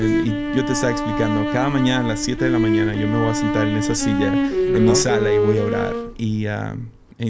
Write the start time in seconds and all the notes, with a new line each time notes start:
0.00 E4
0.26 D4
2.38 E4
2.94 D4
3.98 C#4
4.51 F#3
5.05 G#3
5.56 A#3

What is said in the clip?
y yo te estaba explicando, cada mañana a las 7 de la mañana yo me voy a sentar en esa silla en mi sala y voy a orar. Y, ah,